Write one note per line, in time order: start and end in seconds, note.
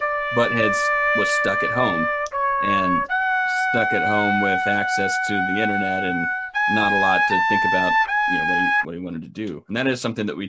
0.00 2.31 D5
2.31 3.08 C#5
3.08 6.53 F#5
6.53 7.30 G#5
7.30 8.07 A5
8.07 8.84 G#5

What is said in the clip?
but has was stuck at home and stuck at home with access to the internet and not a lot to think about. You know what he what he wanted to do, and that is something that we